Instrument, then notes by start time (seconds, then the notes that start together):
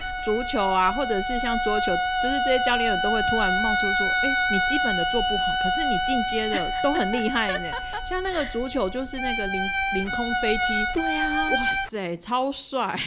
violin
0.00 F#5
9.16 G5
10.06 F#5
10.96 G5